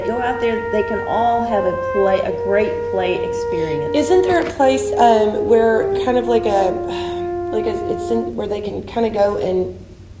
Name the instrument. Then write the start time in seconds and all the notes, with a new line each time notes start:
horn
0.00 A#4
1.49 C5
2.26 A#4
4.59 G#4
5.69 G4
6.07 F4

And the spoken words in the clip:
go out there, they can all have a play a great play experience. Isn't there a place um, where kind of like a like a, it's in, where they can kind of go and